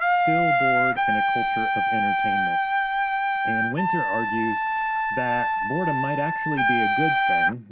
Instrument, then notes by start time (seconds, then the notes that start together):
trumpet
0.00 F5
0.95 G5
3.76 A5
6.57 G5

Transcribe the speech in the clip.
Still Bored in a Culture of Entertainment. And Winter argues that boredom might actually be a good thing,